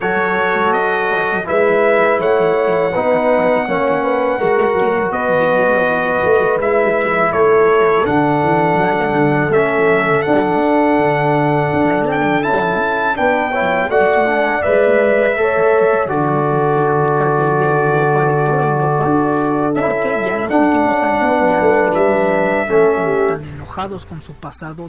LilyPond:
<<
  \new Staff \with { instrumentName = "trumpet" } { \time 4/4 \tempo 4 = 82 cis''4 dis''4 e''4 fis''4~ | fis''2. dis''4~ | dis''4 e''4 cis''4 fis''4~ | fis''4 e''4 fis''2~ |
fis''8 g''8 a''4 g''4 fis''4 | e''2 d''2~ | d''2. e''4 | fis''2 e''2 | }
  \new Staff \with { instrumentName = "horn" } { \time 4/4 a'2 b'4 cis''4 | b'4 cis''8 b'8 ais'4 b'4~ | b'2 a'2~ | a'1~ |
a'2 b'8 cis''8 d''4~ | d''4 cis''4 a'2~ | a'1~ | a'4 b'2 a'8 g'8 | }
  \new Staff \with { instrumentName = "trombone" } { \time 4/4 fis'2 e'2 | dis'4 cis'4 fis'2~ | fis'4 e'2 d'4~ | d'4 cis'4 d'2~ |
d'4 e'4 d'8 e'8 fis'8 d'8 | b'4 a'4 fis'2~ | fis'2. e'4 | d'2. cis'4 | }
  \new Staff \with { instrumentName = "tuba" } { \time 4/4 fis2 gis4 a4 | b4 ais4 gis8 fis8 b4~ | b8 a8 gis4 a4 d8 e8 | fis8 d8 a4 d'4 d4 |
d'4 cis'4 b4 a4 | gis4 a4 d2~ | d2 d'4 cis'4 | d'8 cis'8 b8 a8 g4 a4 | }
>>